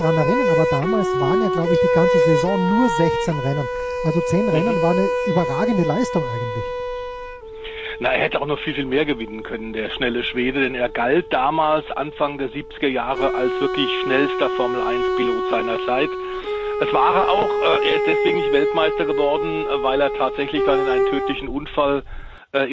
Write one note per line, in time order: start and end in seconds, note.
0.00 0.82 B4
0.83 1.64 F#4
1.64 2.46 B4
2.46 3.28 A#4
3.30 7.40 B4
7.40 13.14 A4
13.14 16.43 F#4
16.44 20.53 G#4
20.53 21.35 G4